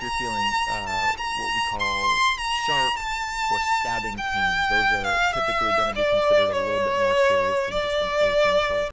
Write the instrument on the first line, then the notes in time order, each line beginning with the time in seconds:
violin
0.00 A#5
0.86 A5
1.17 A#5
1.79 C6
2.38 A#5
2.96 A5
4.17 G5
5.04 F5
5.32 E5
5.95 D5
6.52 C#5
7.71 D5